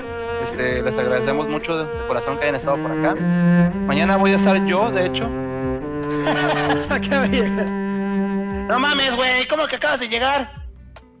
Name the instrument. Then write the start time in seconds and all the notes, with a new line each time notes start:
cello
0.00 A#3
0.55 A3
1.60 A#3
2.62 D#3
3.18 F3
3.71 G3
4.76 C3
5.81 D3
6.88 G3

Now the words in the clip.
Este, les agradecemos mucho de, de corazón que hayan estado por acá. Mañana voy a estar yo, de hecho. Acaba de llegar. No mames, güey, ¿cómo que acabas de llegar?